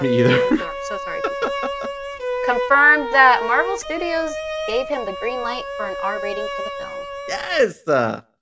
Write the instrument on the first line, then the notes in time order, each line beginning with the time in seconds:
violin
0.00 B4
0.56 C#5
2.19 B4
2.71 A#4
3.82 D#5
4.93 C#5